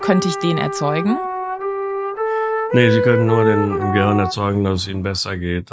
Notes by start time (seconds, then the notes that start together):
0.00 G4
1.07 F#4
1.60 G4
2.16 A4
2.70 B4
3.26 A4
3.69 G4
3.80 F#4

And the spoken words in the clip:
Könnte ich den erzeugen? Nee, Sie können nur den im Gehirn erzeugen, dass es Ihnen besser geht.